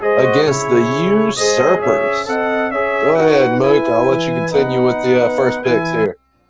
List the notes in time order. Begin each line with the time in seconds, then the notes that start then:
0.00 G#3 G#4 C5 D#5
0.23 F#4
0.44 C#3 E4 G#4 C#5
1.35 G#3 G#4 C5 D#5
1.79 C#4 C#5 E5
2.25 C4 A4 D#5 F#5
2.71 C#4 G#4 C#5 E5
3.14 D#4 F#4 B4 F#5
3.61 E4 G#5
4.07 E3
4.50 B3 D#4 F#5
5.63 E3 E4 G#5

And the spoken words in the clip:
against the Usurpers. Go ahead, Mook. I'll let you continue with the uh, first picks here.